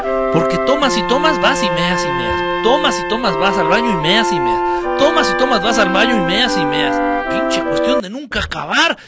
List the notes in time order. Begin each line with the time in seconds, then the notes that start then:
0.00 C4 G4 C5 E5
0.79 F3 F4 A5
3.21 E4 G4 A#5
4.00 F4 A5
4.81 B3 D5 G5
5.61 C4 E4 C5
6.42 B3 D4 G4
6.82 F5
7.24 C4 E4 E5
7.62 B3 D5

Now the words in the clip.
Porque tomas y tomas, vas y meas y meas. Tomas y tomas, vas al baño y meas y meas. Tomas y tomas, vas al baño y meas y meas. Pinche cuestión de nunca acabar.